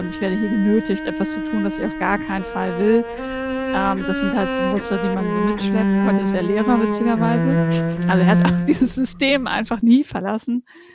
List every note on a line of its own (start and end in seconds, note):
0.00 2.37 D#4
2.37 3.17 A#3
3.17 3.97 C4
4.00 4.36 C#4
4.36 4.76 C4
4.79 5.17 A#3
5.17 5.57 G#3
5.59 6.37 G3
6.37 7.16 G#3
7.16 7.96 E3
7.97 8.77 F3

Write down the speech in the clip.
Und ich werde hier genötigt, etwas zu tun, das ich auf gar keinen Fall will. Ähm, das sind halt so Muster, die man so mitschleppt. Heute ist er Lehrer, witzigerweise. Also er hat auch dieses System einfach nie verlassen.